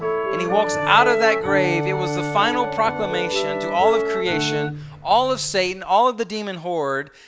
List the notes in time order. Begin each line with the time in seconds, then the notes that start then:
0.00 A3 E4 A4 C#5
0.24 G3
0.48 F#3 D4 D5
0.73 D3
0.94 A3 E5
1.18 C#4
1.42 D3 D4 F#5
2.38 D4
2.59 C#4
2.86 B3 B4
3.08 A3
3.31 G3 E5
3.79 A3 C#4 A4
4.24 D3 A3 F#5